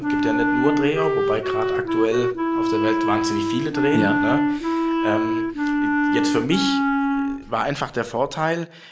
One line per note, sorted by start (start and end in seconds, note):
0.00 0.92 D4
0.92 1.38 G4
1.39 1.84 F#4
1.84 2.07 E4
2.09 2.32 F#4
2.34 3.70 E4
3.70 4.60 D4
4.60 5.52 E4
5.53 6.46 D4
6.47 7.39 C#4